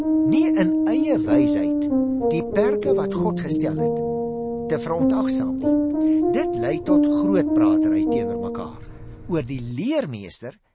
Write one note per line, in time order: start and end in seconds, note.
0.00 1.24 D#4
1.28 1.90 D4
1.90 2.20 C4
2.20 2.51 A#3
2.51 2.82 G#3
2.84 3.15 G3
3.15 3.46 F3
3.46 3.76 D#3
3.76 4.98 A#3
4.98 5.60 C4
5.63 5.93 D4
5.93 6.21 D#4
6.21 6.83 F4
6.87 7.46 D4
7.46 8.06 D#4
8.06 8.68 A#3